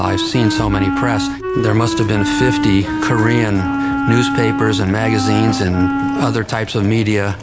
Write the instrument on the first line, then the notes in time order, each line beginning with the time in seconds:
clarinet
0.00 E4
0.30 D#4
0.66 C#4
1.39 F#4
1.73 E4
2.10 D4
2.81 D#4
3.53 C#4
4.96 C4
5.68 C#4